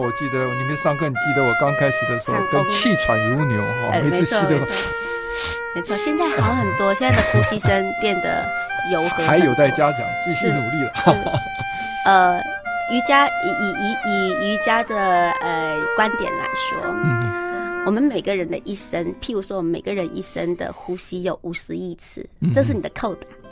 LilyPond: \new Staff \with { instrumentName = "trumpet" } { \time 4/4 \tempo 4 = 107 cis''2 f''4 dis''4 | cis''4 dis''4 b'4 ais'4~ | ais'2~ ais'8 gis'4 c''8~ | c''8 dis''4 f''2 g''8~ |
g''4. f''2 g''8~ | g''2~ g''8 f''4.~ | f''8 g''8 f''8 dis''4 cis''8 c''8 ais'8~ | ais'4 c''4 f'2 | }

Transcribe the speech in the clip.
我记得你们上课，你记得我刚开始的时候，跟气喘如牛哈，每次吸的时候，没错。现在好很多， 现在的呼吸声变得柔和，还有待加强，继续努力了。呃，瑜伽以以以以瑜伽的呃观点来说，嗯，我们每个人的一生，譬如说我们每个人一生的呼吸有五十亿次，这是你的扣打。